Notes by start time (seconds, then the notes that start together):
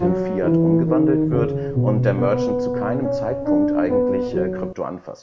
0.00 F#3
0.43 E3
0.86 D#3
1.32 C#3
1.75 B2
2.17 B3
3.02 C#4
3.45 D4
3.88 B3
4.33 F#3